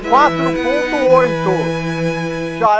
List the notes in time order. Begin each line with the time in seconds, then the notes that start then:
0.00 G#3 E4 B4 E5
0.27 E3
0.54 B3 F#5
0.81 D#4
1.06 E3 E4 G#5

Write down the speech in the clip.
4,8 já